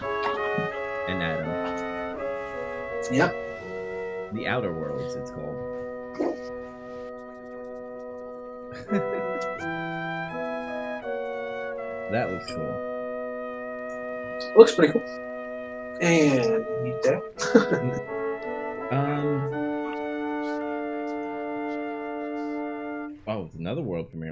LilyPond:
<<
  \new Staff \with { instrumentName = "trumpet" } { \time 4/4 \tempo 4 = 83 cis''8 dis''8 e''4 fis''4 e''4~ | e''2 dis''2~ | dis''1~ | dis''16 e''4 g''4 gis''4 fis''8.~ |
fis''16 e''4 dis''2~ dis''8.~ | dis''1 | e''2. fis''4~ | fis''8 f''2.~ f''8 | }
  \new Staff \with { instrumentName = "horn" } { \time 4/4 gis'4 cis''4 dis''4 cis''4~ | cis''4 ais'4 b'2~ | b'1~ | b'2~ b'16 e''8 dis''8 cis''8.~ |
cis''4~ cis''16 b'2~ b'8.~ | b'1~ | b'4 a'2.~ | a'1 | }
  \new Staff \with { instrumentName = "trombone" } { \time 4/4 e'8 fis'8 gis'4 a'4 gis'4 | fis'1~ | fis'1~ | fis'16 b4 e'2 fis'8.~ |
fis'1~ | fis'1 | b4 cis'8 d'8 e'8 cis'8 d'4~ | d'1 | }
  \new Staff \with { instrumentName = "tuba" } { \time 4/4 cis'2 c'4 cis'8 b8 | ais4 fis4 b2~ | b1~ | b16 g8 fis8 e4 b4 ais8.~ |
ais4~ ais16 b2~ b8.~ | b2. a4 | gis4 a8 b8 cis'8 a8 d'4~ | d'1 | }
>>